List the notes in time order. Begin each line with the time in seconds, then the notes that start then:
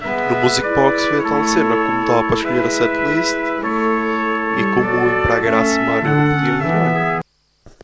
0.00 G#3 B3 B4 E5
0.62 E4 D5
1.19 A3 A4 C#5
2.42 G#3 B4 E5
3.62 A3 A4 C#5
4.53 G3
4.82 F#3 F#4 D5
5.43 A3 C#4 E5
6.02 D3 D4 F#5
6.31 C#4
6.60 E3 B3 E5
6.94 G#4